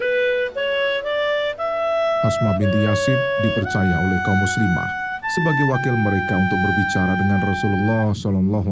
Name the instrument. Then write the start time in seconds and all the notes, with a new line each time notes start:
clarinet
0.00 B4
0.55 C#5
1.03 D5
1.57 E5
2.61 C#5
3.63 F#5
5.21 A5
5.72 G5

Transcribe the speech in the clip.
Asma binti Yasid dipercaya oleh kaum muslimah sebagai wakil mereka untuk berbicara dengan Rasulullah Shallallahu